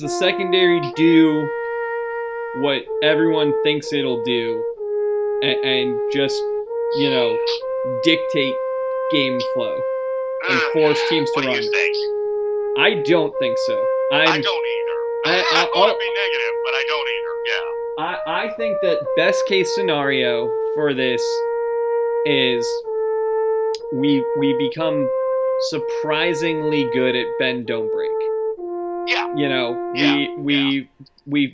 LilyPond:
\new Staff \with { instrumentName = "horn" } { \time 4/4 \tempo 4 = 63 f'4 ais'2 a'4 | ais'4 gis'2 ais'4 | c''2. ais'4 | gis'2 c''4 ais'4~ |
ais'2. dis''8 d''8 | c''8 ais'8 a'4 ais'2 | a'4 ais'4 c''4 ais'4~ | ais'4 a'4 f'2 | }